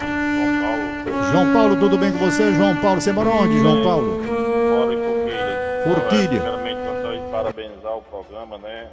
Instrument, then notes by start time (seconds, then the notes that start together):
double bass
0.00 D4
1.09 C#4
2.13 D4
3.21 A3
4.24 A#3
5.32 B3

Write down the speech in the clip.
João Paulo. João Paulo, tudo bem com você? João Paulo, você mora onde, João bem. Paulo? Moro em Forquilha. Forquilha. Eu, é, primeiramente, gostaria de parabenizar o programa, né?